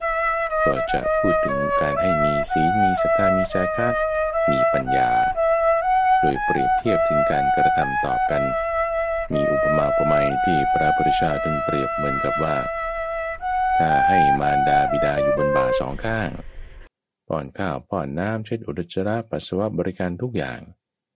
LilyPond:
\new Staff \with { instrumentName = "flute" } { \time 4/4 \tempo 4 = 121 e''4 dis''8 e''16 fis''16 dis''4 cis''4 | e''4 fis''4 e''4 dis''4~ | dis''8. e''4 fis''4 e''4 fis''16~ | fis''8. gis''8 fis''8 e''4 fis''4 gis''16~ |
gis''16 fis''8 e''2 dis''4 e''16~ | e''8. fis''2 e''4~ e''16~ | e''2. fis''4 | g''4 fis''4 e''8 d''8 c''4 | }